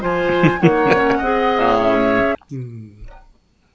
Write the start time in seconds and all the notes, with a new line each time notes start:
0.00 F3 F4 C5 G#5
0.60 A#3 D#4 C#5 F#5
0.95 C#4
1.18 C4 G#4 D#5
1.78 C#4 C#5 E5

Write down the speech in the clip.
Um, Hmm.